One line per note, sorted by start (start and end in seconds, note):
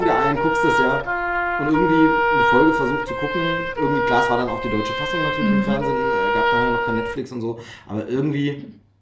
0.00 0.34 A4
0.35 1.03 A#4
1.05 1.72 F4
1.72 3.07 A#4
3.07 3.75 C5
3.75 4.43 A#4
4.47 5.80 C5
5.80 7.16 A#4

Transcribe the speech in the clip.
wieder ein, guckst das ja und irgendwie eine Folge versucht zu gucken. Irgendwie, klar, es war dann auch die deutsche Fassung natürlich im Fernsehen, äh, gab da noch kein Netflix und so, aber irgendwie